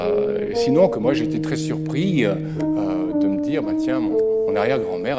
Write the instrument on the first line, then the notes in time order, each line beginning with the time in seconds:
tuba
0.00 G#3
0.52 A#3
1.00 D#3
2.58 D#4
3.10 D4
3.62 D#4
4.10 A3